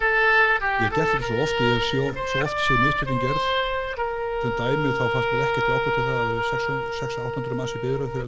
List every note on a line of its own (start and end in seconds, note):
0.00 0.60 A4
0.60 0.90 G4
0.90 1.20 A4
1.20 2.12 A#4
2.15 2.44 C5
2.44 3.05 D5
3.05 3.97 C5
3.97 8.25 A#4